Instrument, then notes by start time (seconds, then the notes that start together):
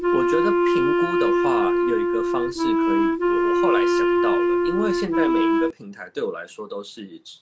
clarinet
0.00 F4
2.55 E4
3.18 F4
5.09 E4